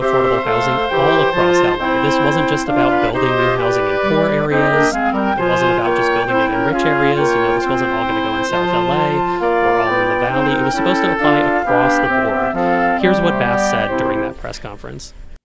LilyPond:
<<
  \new Staff \with { instrumentName = "flute" } { \time 4/4 \tempo 4 = 134 e''4 f''4 g''4 a''4 | g''2 f''4 dis''4 | d''2 dis''4 f''8 g''8 | gis''4 g''2 f''4 |
g''2. a''4~ | a''4 f''4 g''2~ | g''4 f''2 e''4 | f''4 d''8 c''8 d''4 c''4 | }
  \new Staff \with { instrumentName = "oboe" } { \time 4/4 c''1~ | c''2~ c''8 b'8 c''4 | b'2 g'4 gis'8 ais'8 | c''4 cis''4 c''8 ais'8 gis'4 |
cis''4 c''2.~ | c''4 d''2 c''8 ais'8 | a'2 g'2 | a'4 g'2. | }
  \new Staff \with { instrumentName = "clarinet" } { \time 4/4 g'4 a'4 g'4 f'4 | e'2 f'4 g'4~ | g'2 dis'8 d'8 c'4 | f'2 e'4 f'4~ |
f'2 e'4 f'4~ | f'2. dis'4 | e'4 f'4 d'4 c'8 b8 | c'4. b16 a16 b4 e'4 | }
  \new Staff \with { instrumentName = "bassoon" } { \time 4/4 c'4 a4 e4 f4 | c'2 d'4 dis'8 f'8 | g'4 g4 c'8 ais8 gis8 g8 | f4 ais4 c'8 cis'4. |
ais4 c'2 f4~ | f4 ais4 b4 c'4 | cis'4 d'4 b4 c'4 | f4 g2 c4 | }
>>